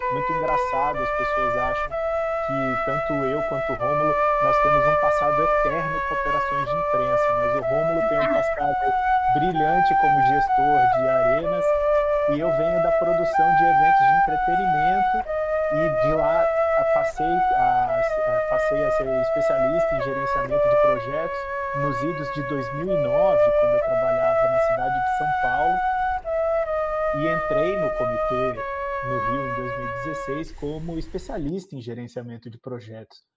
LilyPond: \new Staff \with { instrumentName = "flute" } { \time 4/4 \tempo 4 = 63 b'4 d''4 e''2 | d''2 cis''4 d''4 | e''4 fis''4 g''4 fis''8 e''8 | d''4 e''4 g''4 fis''4 |
dis''4 e''4 fis''8. e''16 dis''4 | e''4 cis''8 d''8 cis''2 | d''4 e''4 fis''4. e''8 | dis''2 cis''2 | }